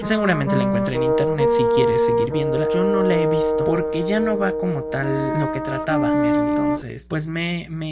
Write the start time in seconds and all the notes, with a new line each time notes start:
0.00 G#3
0.45 G3
0.92 D#3
1.36 A#3
2.29 D#3
5.00 D#4
5.88 D4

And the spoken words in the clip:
Seguramente la encuentra en internet si quieres seguir viéndola. Yo no la he visto porque ya no va como tal lo que trataba Merly. Entonces, pues me,